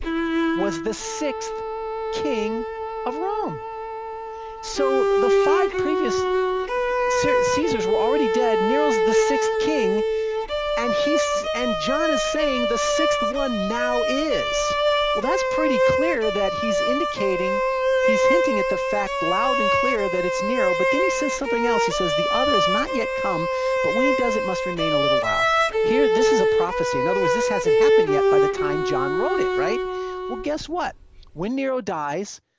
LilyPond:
\new Staff \with { instrumentName = "violin" } { \time 4/4 \tempo 4 = 63 e'4 a'2.~ | a'4 g'4 fis'4 b'4 | a'2. d''4 | dis''4 d''4 dis''4 d''4 |
c''4 d''4 c''2 | cis''4 c''4. ais'8 d''4 | c''2 d''8 e''8 a'4 | b'4 a'8 g'8 fis'2 | }